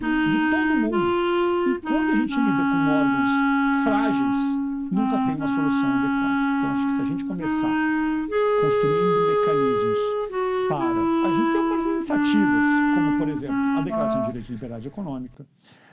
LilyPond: \new Staff \with { instrumentName = "clarinet" } { \time 4/4 \tempo 4 = 134 dis'2 f'2 | dis'4 cis'2.~ | cis'2. c'4 | cis'1~ |
cis'8 dis'2 gis'4.~ | gis'2. fis'4 | e'2. d'4~ | d'2 cis'4 a4 | }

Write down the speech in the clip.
Uhum. De todo mundo. E quando a gente lida com órgãos frágeis, nunca tem uma solução adequada. Então, acho que se a gente começar construindo mecanismos para. A gente tem algumas iniciativas, como, por exemplo, a Declaração de Direitos de Liberdade Econômica,